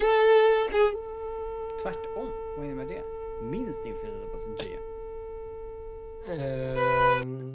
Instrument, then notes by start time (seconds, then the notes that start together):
violin
0.00 A4
0.72 G#4
0.94 A4
6.75 B4